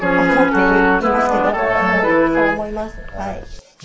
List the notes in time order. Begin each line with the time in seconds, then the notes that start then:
0.00 F3 C#4 G#4 C#5
0.26 B4
0.51 F#3 F#4 A4
1.00 G#3 B3 E4 B4
1.28 D4
1.52 A3 A4 C#5
1.79 F#3
2.01 E4 B4
2.08 E3
2.33 G#4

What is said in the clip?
思って言いますけど、はいそう、そう思います。ははいい。。